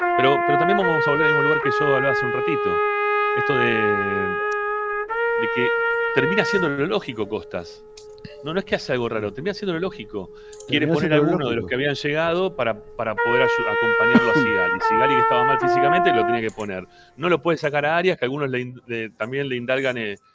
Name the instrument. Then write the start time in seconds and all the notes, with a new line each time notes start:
trumpet
0.00 F4
0.81 A#4
1.63 G#4
5.09 A#4
6.71 G#4
13.16 A#4
14.80 A4
15.61 F4